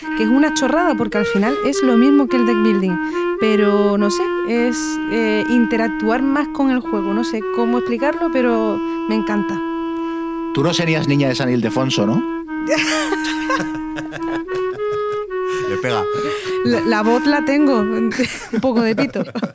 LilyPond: \new Staff \with { instrumentName = "clarinet" } { \time 4/4 \tempo 4 = 106 dis'2 ais'8 gis'8 g'4 | f'4 dis'8 f'8 g'4 f'4 | dis'1 | e'4 fis'4 e'2~ |
e'1~ | e'8 dis'8 e'4 dis'2~ | dis'4 e'8 fis'8 gis'4 fis'4 | gis'4 fis'8 e'8 dis'4 fis'4 | }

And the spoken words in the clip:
que es una chorrada, porque al final es lo mismo que el deck building. Pero no sé, es eh, interactuar más con el juego. No sé cómo explicarlo, pero me encanta. Tú no serías niña de San Ildefonso, ¿no? Le pega. La, la voz la tengo, un poco de pito.